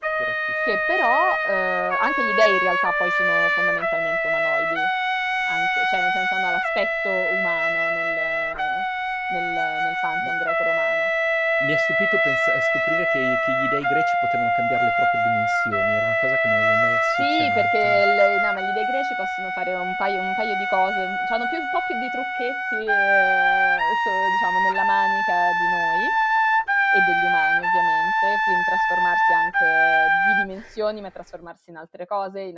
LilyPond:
\new Staff \with { instrumentName = "trumpet" } { \time 4/4 \tempo 4 = 63 dis''2 cis''4 d''4 | e''4 fis''2 e''4~ | e''4 fis''2 e''4~ | e''2~ e''8 f''4.~ |
f''8 e''4. f''4. fis''8~ | fis''1 | g''4 ais''4 a''2 | g''4 a''2 g''4 | }